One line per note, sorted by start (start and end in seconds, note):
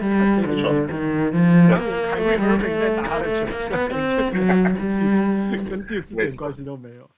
0.00 0.43 G3
0.45 0.88 D3
0.91 1.32 D#3
1.32 1.75 F3
1.76 2.18 A#3
2.18 2.38 A3
2.38 2.60 G3
2.61 3.05 A3
3.06 3.24 A#3
3.24 3.46 A3
3.50 3.71 A#3
3.71 3.91 B3
3.91 4.32 C4
4.32 4.75 F#3
4.78 5.65 G3